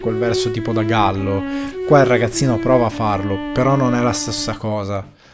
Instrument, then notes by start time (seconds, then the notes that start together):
viola
0.00 F#4
0.56 E4
1.16 C#4
1.72 F#4
2.32 E4
2.90 D4